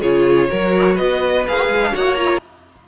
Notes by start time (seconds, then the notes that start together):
0.00 C#3 F4 G#4 C#5
0.49 F#3 F#4 A#4
0.94 B3 B4 D#5
1.47 A#3 G#4 F5
1.68 G#3
1.92 A#3 F#4 C#5 F#5
2.14 F4 A#5